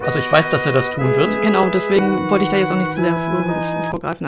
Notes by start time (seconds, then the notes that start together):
0.00 B3 F#4 B4 D#5
0.98 G#3 G#4 E5
1.96 D#3 F#4 F#5
2.94 E3 E4 G#5
3.47 D#4